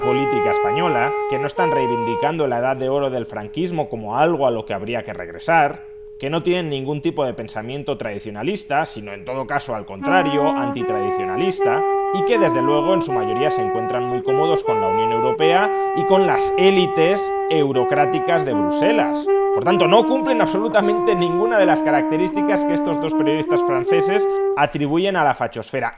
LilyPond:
\new Staff \with { instrumentName = "saxophone" } { \time 4/4 \tempo 4 = 78 gis'2 ais'4 gis'4~ | gis'1~ | gis'1~ | gis'4 cis'4 fis'4 g'4 |
e'4 fis'4. g'8 a'4 | g'2. fis'4 | d'4 g'8 f'8 dis'4 f'4 | dis'4 d'4 dis'8 f'8 g'4 | }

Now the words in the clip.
política española, que no están reivindicando la edad de oro del franquismo como algo a lo que habría que regresar, que no tienen ningún tipo de pensamiento tradicionalista, sino en todo caso al contrario, antitradicionalista, y que desde luego en su mayoría se encuentran muy cómodos con la Unión Europea y con las élites eurocráticas de Bruselas. Por tanto, no cumplen absolutamente ninguna de las características que estos dos periodistas franceses atribuyen a la fachosfera.